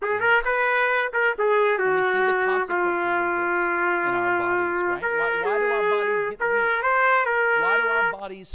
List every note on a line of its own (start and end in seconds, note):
0.02 0.20 G#4
0.20 0.42 A#4
0.45 1.12 B4
1.13 1.35 A#4
1.38 1.78 G#4
1.78 2.68 F#4
2.68 5.01 F4
5.01 5.44 A#4
5.44 6.34 G#4
6.40 6.82 A#4
6.82 7.25 C5
7.25 8.15 A#4